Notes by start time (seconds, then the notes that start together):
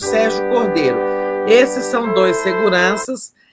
0.01 G3 B3 D4 G4
2.03 A3 E4 A4 C5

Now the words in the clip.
Sérgio Cordeiro. Esses são dois seguranças